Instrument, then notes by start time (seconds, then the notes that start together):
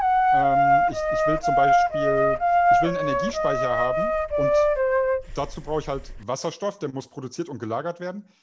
flute
0.00 F#5
0.43 F5
0.91 D#5
1.42 F5
1.90 D#5
2.38 F5
2.84 C#5
3.32 D#5
4.30 D5
4.76 C5